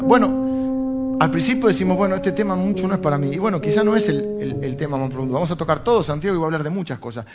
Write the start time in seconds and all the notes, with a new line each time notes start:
0.00 C4
1.84 C#4
2.72 F#3
3.60 G#3
4.51 C#3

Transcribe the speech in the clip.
Bueno, al principio decimos, bueno, este tema mucho no es para mí. Y bueno, quizá no es el, tema más profundo. Vamos a tocar todo, Santiago, y voy a hablar de muchas cosas.